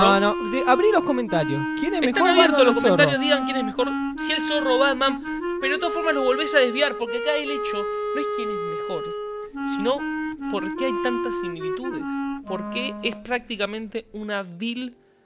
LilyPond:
\new Staff \with { instrumentName = "clarinet" } { \time 4/4 \tempo 4 = 145 f'2. dis'4~ | dis'4 cis'2~ cis'8 c'8~ | c'4 cis'4 dis'2 | cis'8 dis'8 f'8 fis'8 gis'2~ |
gis'4 ais'4 gis'2~ | gis'2. cis'4 | dis'4 cis'8 dis'8 f'2 | fis'8 f'16 dis'16 cis'4 gis2 | }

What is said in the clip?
No, no. De- abrí los comentarios. ¿Quién es Están mejor abiertos Batman o los zorro? comentarios, digan quién es mejor, si el zorro o Batman. Pero de todas formas lo volvés a desviar, porque acá el hecho no es quién es mejor, sino por qué hay tantas similitudes. ¿Por qué es prácticamente una vil